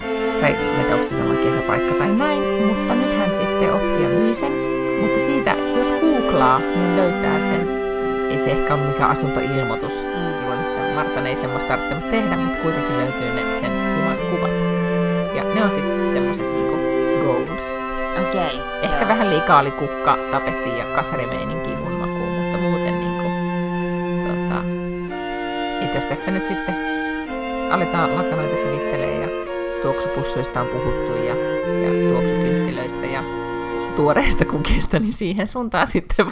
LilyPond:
<<
  \new Staff \with { instrumentName = "violin" } { \time 4/4 \tempo 4 = 55 f''4 e''4 d''2 | c''4 d''4 f''4 e''4~ | e''8 f''8 g''4. f''8 e''4 | f''8 e''8 d''2 c''4 |
e''4 g''4 e''2 | a''2. f''4 | g''4 f''4 dis''4 cis''4 | c''2 ais'2 | }
  \new Staff \with { instrumentName = "violin" } { \time 4/4 a'4 g'8 c''4. b'4 | g'1~ | g'1 | c''2 b'4 g'4 |
c''4 d''4 c''2~ | c''2. ais'4~ | ais'4 c''2 ais'4~ | ais'4 a'4 f'2 | }
  \new Staff \with { instrumentName = "viola" } { \time 4/4 c'8 d'8 e'8 f'8 g'8 d'8 g'8 f'8 | e'4 d'8 c'8 d'8 b8 c'4~ | c'4 d'2 c'8 d'8 | c'4 a'4 g'8 f'8 e'4 |
g'1 | f'1 | dis'4 c'4 f'2 | fis'4 f'8 dis'8 cis'2 | }
  \new Staff \with { instrumentName = "cello" } { \time 4/4 a8 b8 c'4 g2 | c4 b8 a8 b8 g8 c'4~ | c'4 b2 c'8 b8 | a8 g8 f4 g4 c4 |
c'4 b4 c'4 c4 | f2. d'4 | dis'4 a2 ais4 | dis4 f4 ais,2 | }
>>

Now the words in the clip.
Tai en tiedä, onko se sama kesäpaikka tai näin, mutta nyt hän sitten otti ja myi sen. Mutta siitä, jos googlaa, niin löytää sen ei se ehkä ollut mikään asuntoilmoitus. Mm. Luulen, että Martan ei semmoista tarvinnut tehdä, mutta kuitenkin löytyy ne sen himan kuvat. Ja ne on sitten semmoiset niinku goals. Okei. Okay, ehkä joo. vähän liikaa oli kukka, tapetti ja kasarimeininki mun makuun, mutta muuten niinku, tota, et jos tässä nyt sitten aletaan lakanoita silittelee ja tuoksupussuista on puhuttu ja, ja tuoksukynttilöistä ja tuoreista kukista, niin siihen suuntaan sitten